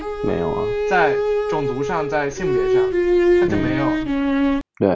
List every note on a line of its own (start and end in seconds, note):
0.00 2.31 G#4
2.37 2.91 F#4
2.91 3.49 F4
3.51 4.05 D#4
4.05 4.61 C#4